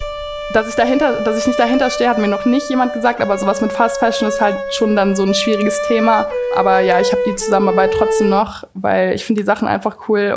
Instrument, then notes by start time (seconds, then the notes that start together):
violin
0.00 D5
3.18 C#5
5.26 D5
6.31 B4
7.39 A4